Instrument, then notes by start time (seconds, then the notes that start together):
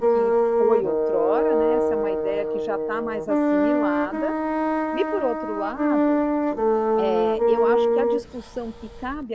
bassoon
0.00 A#3
0.82 D#3
3.27 D4
4.10 D#4
5.76 D4
6.55 A3
7.37 A#3